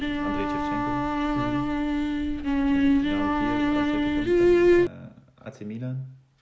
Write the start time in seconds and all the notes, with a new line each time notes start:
0.00 D4
2.44 C#4
3.03 D4
4.26 F4